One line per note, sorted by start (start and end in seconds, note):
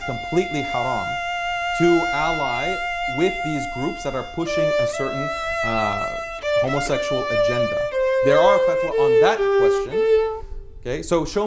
0.00 4.46 F5
4.46 4.92 D5
4.92 6.41 E5
6.42 6.67 D5
6.68 6.76 E5
6.76 6.88 F5
6.92 7.91 D5
7.91 8.90 C5
8.90 9.36 A4
9.36 9.86 G4
9.90 10.40 A4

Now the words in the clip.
completely haram to ally with these groups that are pushing a certain uh, homosexual agenda. There are fatwa on that question. Okay, so show